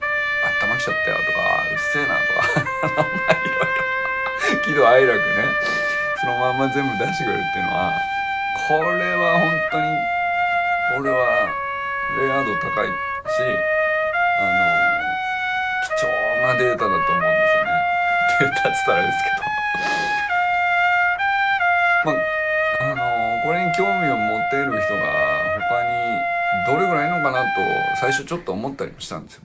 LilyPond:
\new Staff \with { instrumentName = "trumpet" } { \time 4/4 \tempo 4 = 68 d''4 dis''4 d''4 c''4~ | c''4 d''2 g''4~ | g''2 dis''4 f''4~ | f''8 dis''8 cis''2 dis''4 |
f''4 fis''4 dis''4 cis''8 dis''8 | f''4 g''4 gis''4 f''4 | g''8 f''8 dis''4 f''2 | dis''4 f''2 g''4 | }